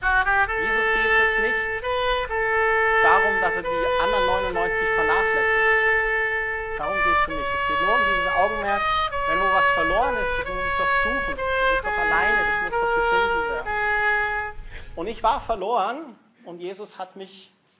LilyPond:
\new Staff \with { instrumentName = "oboe" } { \time 4/4 \tempo 4 = 132 fis'8 g'8 a'2. | b'4 a'2. | b'2 a'2~ | a'2. d''4 |
cis''2. dis''4 | cis''2 b'4 cis''4~ | cis''4 c''4 gis'2 | ais'2 gis'2 | }